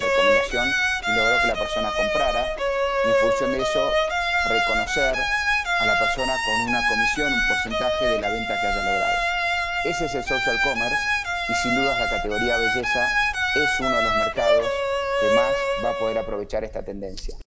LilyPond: \new Staff \with { instrumentName = "violin" } { \time 4/4 \tempo 4 = 117 cis''4 fis''4 f''4 dis''4~ | dis''4 cis''2 dis''4 | f''4. fis''8 gis''4 f''4 | ais''4 gis''4 fis''4 dis''4 |
f''1 | g''4 gis''4 f''2 | fis''4 gis''4 fis''4 e''4 | d''8 cis''2.~ cis''8 | }